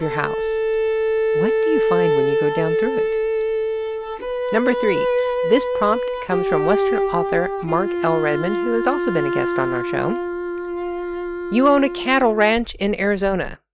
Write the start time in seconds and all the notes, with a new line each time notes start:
0.00 A4
4.21 B4
6.27 G4
7.66 F4